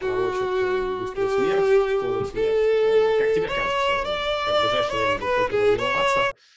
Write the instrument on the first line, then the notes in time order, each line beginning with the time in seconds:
violin
0.01 F#4
1.15 G4
2.35 A4
3.47 C#5
4.04 D5
4.89 C#5
5.20 B4
5.50 G#4
5.78 C#5